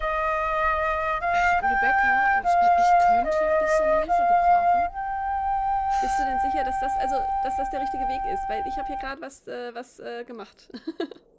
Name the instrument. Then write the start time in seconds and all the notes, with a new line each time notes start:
flute
0.00 D#5
1.21 F5
1.61 G5
2.43 F5
3.24 D#5
4.07 F5
4.87 G5